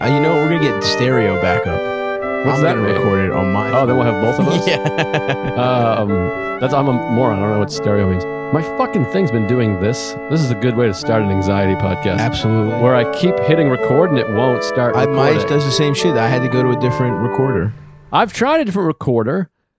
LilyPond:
<<
  \new Staff \with { instrumentName = "trumpet" } { \time 4/4 \tempo 4 = 109 f''4 d''8 dis''8 f''4 g''4 | e''4 d''4 e''4 fis''4 | g''2. e''4 | fis''2 e''2~ |
e''1 | fis''1 | e''4. d''4. cis''4~ | cis''4 d''4. c''8 b'4 | }
  \new Staff \with { instrumentName = "horn" } { \time 4/4 a'4 ais'4 c''4 d''4~ | d''8 c''8 b'4 c''8 b'8 a'4 | b'2. a'4~ | a'1~ |
a'1~ | a'2. d''4~ | d''4 cis''4 b'4 a'4~ | a'2 g'8 fis'8 g'4 | }
  \new Staff \with { instrumentName = "trombone" } { \time 4/4 d'2 a'16 ais'16 a'8 g'4~ | g'2. d'4~ | d'2. cis'4 | d'2 cis'2~ |
cis'1 | d'2~ d'8 e'8 d'8 cis'8 | b4 a4 e'2~ | e'4 a4 d'2 | }
  \new Staff \with { instrumentName = "tuba" } { \time 4/4 d4 g4 a4 b4 | c'4 g4 c'4 d'4 | g2. a8 g8 | fis8 e8 d4 a2~ |
a1 | d2 d'8 cis'8 b8 a8 | g4 a4 gis4 a4~ | a8 g8 fis8 e8 d4 g4 | }
>>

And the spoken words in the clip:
uh, You know, what? we're gonna get stereo backup. What's I'm that gonna mean? record it on my. Oh, then we'll have both of us. yeah. um, that's I'm a moron. I don't know what stereo means. My fucking thing's been doing this. This is a good way to start an anxiety podcast. Absolutely. Where I keep hitting record and it won't start I, recording. mine does the same shit. I had to go to a different recorder. I've tried a different recorder.